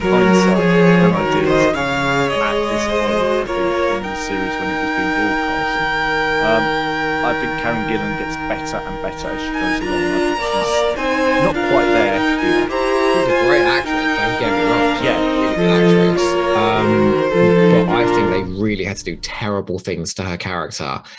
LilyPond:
<<
  \new Staff \with { instrumentName = "violin" } { \time 4/4 \tempo 4 = 104 cis''2~ cis''8 dis''8 f''4 | dis''2 cis''4 g''4~ | g''1~ | g''1~ |
g''8 gis''8 ais''2 gis''4 | f''4 g''8 gis''8 ais''4 gis''4 | g''4 f''4 dis''2 | cis''4 c''2 ais'4 | }
  \new Staff \with { instrumentName = "violin" } { \time 4/4 ais'4 gis'4 ais'8 c''8 cis''4~ | cis''4 c''4 ais'2~ | ais'1~ | ais'1~ |
ais'2 d''4 c''4 | ais'2 c''2 | ais'2. a'4 | ais'2 a'4 f'4 | }
  \new Staff \with { instrumentName = "viola" } { \time 4/4 fis'4 gis'4 fis'4 gis'4~ | gis'4. fis'8 f'4 dis'4~ | dis'1~ | dis'1~ |
dis'4 f'4 ais'4 dis'4 | f'4 dis'8 f'8 g'4 f'4 | dis'4 d'4 dis'4 f'4~ | f'4 fis'4 f'8 dis'8 d'4 | }
  \new Staff \with { instrumentName = "cello" } { \time 4/4 fis4 f4 dis4 cis4 | gis2 ais4 dis'4~ | dis'2 dis2~ | dis1 |
dis'4 d'4 ais4 c'4 | d'4 dis'4 e'4 f'4 | dis'4 ais4 c'4 f4 | ais4 dis4 f4 ais,4 | }
>>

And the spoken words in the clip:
hindsight than I did at this point. I think in the series when it was being broadcast. Um, I think Karen Gillan gets better and better as she goes along. I think she's not quite there here. She's a great actress. Don't get me wrong. She's Yeah. a really good actress. Um, but I think they really had to do terrible things to her character